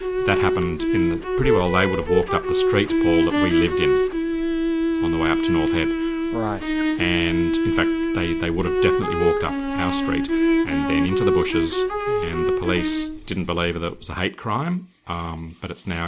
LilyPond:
\new Staff \with { instrumentName = "viola" } { \time 4/4 \tempo 4 = 146 fis'2 e'4 fis'8 a'8 | b'4 a'8 g'8 fis'4 e'4 | d'8 e'8 fis'4 e'2~ | e'1 |
dis'4 e'2.~ | e'4 fis'4 gis'4 cis'4~ | cis'4 e'4 cis'4 fis'4 | e'8 fis'8 gis'4 fis'8. e'16 dis'4 | }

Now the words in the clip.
That happened in the pretty well. They would have walked up the street, Paul, that we lived in on the way up to North Head, Right. and in fact, they they would have definitely walked up our street. and then into the bushes. And the police didn't believe that it was a hate crime, um, but it's now